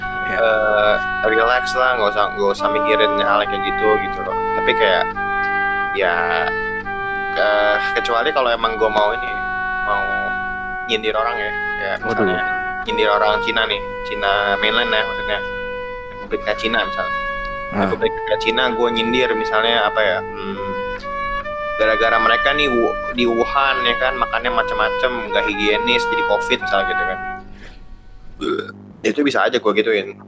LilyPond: \new Staff \with { instrumentName = "oboe" } { \time 4/4 \tempo 4 = 70 fis'2. d'4 | g'4 a'4 g'4 a'4 | g'2 fis'2~ | fis'4 gis'4 fis'4 ais'4 |
b'2. cis''4~ | cis''4 a'2. | b'8 cis''8 d''2 cis''4~ | cis''8 b'4 ais'16 gis'16 ais'4 fis'4 | }